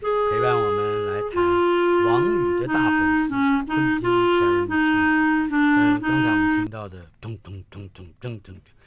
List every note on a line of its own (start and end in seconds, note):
0.02 1.33 G#4
1.33 2.65 F4
2.65 3.28 D#4
3.28 3.62 C#4
3.67 4.00 D#4
4.01 4.67 F4
4.67 5.49 D#4
5.49 5.99 D4
6.00 6.66 D#4